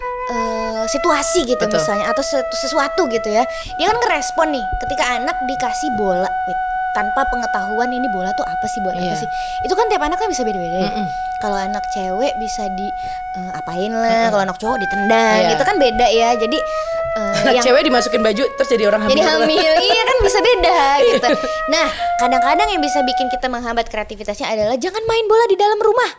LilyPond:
\new Staff \with { instrumentName = "flute" } { \time 4/4 \tempo 4 = 82 b'4 e''4 dis''4 e''4~ | e''4 fis''2.~ | fis''1~ | fis''1~ |
fis''1 | g''4 fis''4 dis''4 e''4 | dis''4 cis''2 b'4~ | b'8 cis''8 dis''4 f''4 fis''4 | }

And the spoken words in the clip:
eh, situasi gitu Betul. misalnya atau sesu- sesuatu gitu ya dia kan ngerespon nih ketika anak dikasih bola wait, tanpa pengetahuan ini bola tuh apa sih bola apa Iya. sih itu kan tiap anak kan bisa beda-beda ya. Kalau anak cewek bisa di eh, apain lah kalau anak cowok ditendang Iya. itu kan beda ya jadi eh, Anak yang cewek dimasukin baju terus jadi orang hamil. jadi hamil iya kan bisa beda gitu nah kadang-kadang yang bisa bikin kita menghambat kreativitasnya adalah jangan main bola di dalam rumah